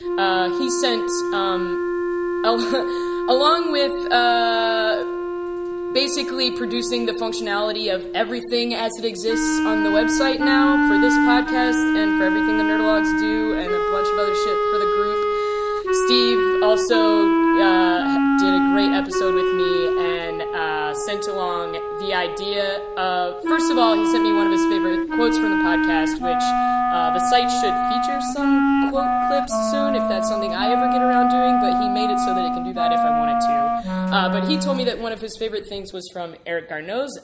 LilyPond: \new Staff \with { instrumentName = "clarinet" } { \time 4/4 \tempo 4 = 55 f'1~ | f'1~ | f'8 dis'4 d'4 dis'4.~ | dis'8 gis'2 fis'4 e'8~ |
e'8 cis'4 fis'4 gis'4.~ | gis'4. e'4. dis'4 | b2 cis'8 b8 a4 | b2 ais4 fis4 | }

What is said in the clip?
Uh, he sent, um, al- along with uh, basically producing the functionality of everything as it exists on the website now for this podcast and for everything the Nerdologues do and a bunch of other shit for the group. Steve also uh, did a great episode with me and uh, sent along the idea of, first of all, he sent me one of his favorite quotes from the podcast, which uh, the site should feature some quote clips soon if that's something I ever get around doing, but he made it so that it can do that if I want it to. Uh, but he told me that one of his favorite things was from Eric Garneau's